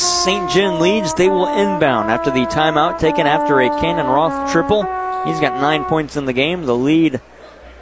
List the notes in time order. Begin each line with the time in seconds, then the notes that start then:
0.00 F4
0.60 D#4
1.23 D4
1.82 E4
3.03 D4
4.23 C#4
4.80 F#4